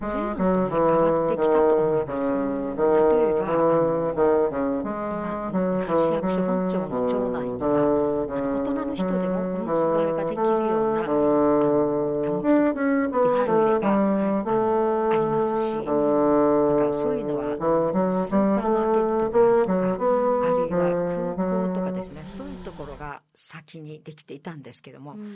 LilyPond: \new Staff \with { instrumentName = "bassoon" } { \time 4/4 \tempo 4 = 87 gis8 fis8 e4 dis4 cis4 | dis4 e4 dis8 cis8 gis4 | fis8 e8 fis4 b,4 d4 | cis4 fis4 e4 a4 |
d2 d'8 cis'8 b8 a8 | g4 a2 d4~ | d4. e8 fis8 g8 a4 | ais8 fis8 b4 f4 fis4 | }